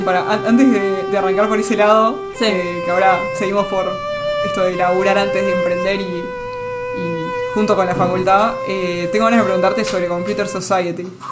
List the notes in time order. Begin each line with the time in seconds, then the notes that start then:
0.00 G4
2.35 C5
3.57 D5
4.72 C5
5.90 B4
8.26 C5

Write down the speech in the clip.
para, an- antes de, de arrancar por ese lado, Sí. que, que ahora seguimos por esto de laburar antes de emprender y, y junto con la facultad, eh, tengo ganas de preguntarte sobre Computer Society.